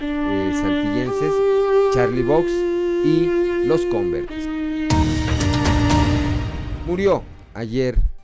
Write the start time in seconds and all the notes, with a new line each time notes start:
0.00 D4
1.05 G4
2.13 F4
4.29 D#4
5.36 D4